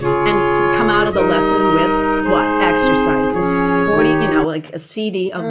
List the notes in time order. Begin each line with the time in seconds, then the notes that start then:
0.00 C#3 F4 G#4 C#5
1.11 G3 D#4 A#4 D#5
2.22 G#3 G#4 C5
2.81 C4
3.32 F3 C#4 C#5
3.91 D#3 D#4 G4